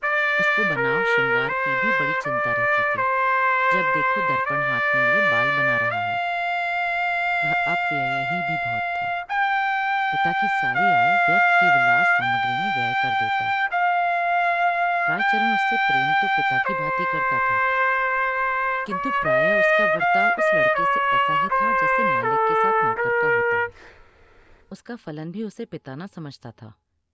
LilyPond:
\new Staff \with { instrumentName = "trumpet" } { \time 4/4 \tempo 4 = 81 d''4 ais'4 c''4 d''4 | c''2 d''2 | f''1~ | f''8 g''2 f''4.~ |
f''8 g''2 f''4.~ | f''8 g''2 c''4.~ | c''4. cis''8 dis''4 f''8 dis''8 | cis''4 c''4 a'4 ais'4 | }